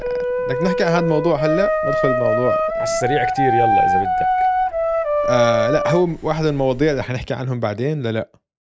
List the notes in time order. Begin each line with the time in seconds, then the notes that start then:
0.00 B4
1.34 D#5
2.68 E5
3.01 F#5
3.35 G5
4.02 F#5
4.71 E5
5.04 D5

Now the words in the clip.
بدك نحكي عن هذا الموضوع هلا؟ ندخل بموضوع على السريع كتير يلا إذا بدك. آه لا هو واحد من المواضيع اللي حنحكي عنهم بعدين لا لا.